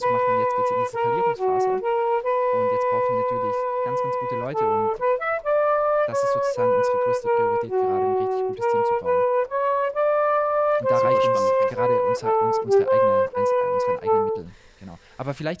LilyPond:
\new Staff \with { instrumentName = "saxophone" } { \time 4/4 \tempo 4 = 133 b'2 ais'4 fis'4 | ais'4 b'2.~ | b'2 a'4 b'8 e''8 | d''4. cis''4 b'4. |
ais'4 fis'2 ais'4 | b'4 cis''4 d''2 | c''2 b'4 a'4 | g'8 c''4 b'4. a'4 | }